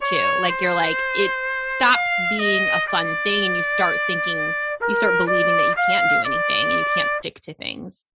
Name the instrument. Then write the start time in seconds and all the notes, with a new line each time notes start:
trumpet
0.00 C#5
0.48 C5
1.92 F5
2.38 D#5
2.87 D5
4.80 A#4
5.26 D5
5.76 F5
6.24 D5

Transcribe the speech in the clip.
too. Like you're like, it stops being a fun thing and you start thinking, you start believing that you can't do anything and you can't stick to things.